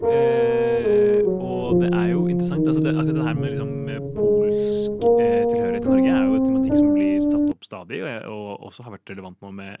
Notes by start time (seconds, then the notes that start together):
0.02 A#3
0.83 G#3
1.24 F#3
1.69 F3
2.52 D#3
3.34 C#3
4.15 G#3
5.01 A#3
5.85 C4
6.69 D4